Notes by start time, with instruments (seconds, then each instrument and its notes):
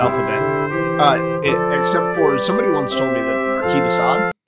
0.00 tuba C3, trombone E4, horn G4, trumpet C5
0.39 tuba D3
0.70 tuba E3, trombone G4, horn C5
1.45 tuba F3, trombone A4, trumpet D5
2.14 tuba G3, trombone G4, horn B4
2.89 tuba C4, horn C5, trumpet E5
3.60 tuba F3, trombone A4, trumpet F5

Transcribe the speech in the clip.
alphabet. uh, it, except for somebody once told me that the Marquis de Sade,